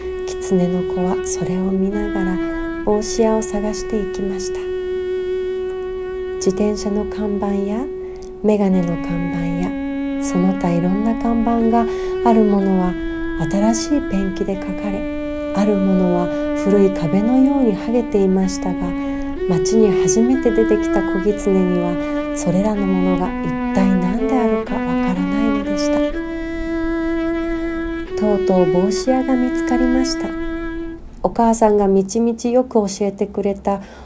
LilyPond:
\new Staff \with { instrumentName = "viola" } { \time 4/4 \tempo 4 = 62 fis'2 e'4 fis'4~ | fis'1~ | fis'4 cis'2. | fis'4 e'2 d'4~ |
d'2. cis'4 | fis'4 e'4 d'4. cis'8 | b4 a8 b8 cis'8 d'8 e'4~ | e'4 fis'4 e'2 | }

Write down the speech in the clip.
狐の子はそれを見ながら帽子屋を探していきました。自転車の看板や眼鏡の看板やその他いろんな看板があるものは新しいペンキで書かれあるものは古い壁のように剥げていましたが町に初めて出てきた小狐にはそれらのものが一体何であるかわからないのでした。とうとう帽子屋が見つかりました。お母さんがみちみちよく教えてくれた